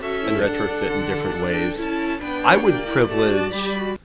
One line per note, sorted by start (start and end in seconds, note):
0.00 0.44 C#4
0.00 0.22 F#4
0.00 2.19 A4
0.00 0.42 E5
0.22 0.44 E4
0.42 0.87 D4
0.42 1.76 D4
0.42 1.51 F#5
0.87 1.31 D3
1.32 1.75 D4
1.52 1.74 G5
1.77 2.21 C#4
1.77 2.19 E4
1.77 2.20 A5
2.19 2.64 B3
2.19 2.84 D4
2.19 2.41 B4
2.19 3.08 G5
2.42 2.63 C#5
2.63 3.08 A#3
2.63 3.95 D5
2.85 3.07 E4
3.08 3.27 A3
3.08 3.53 F#4
3.08 3.51 A5
3.27 3.49 D4
3.51 3.96 G3
3.51 3.75 G4
3.51 3.95 B5
3.77 3.96 F#4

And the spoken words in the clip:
and retrofit in different ways. I would privilege